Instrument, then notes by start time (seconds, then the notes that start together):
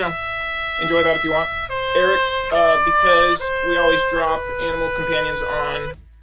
oboe
0.01 E5
1.69 C5
2.54 D5
3.39 C5
4.25 B4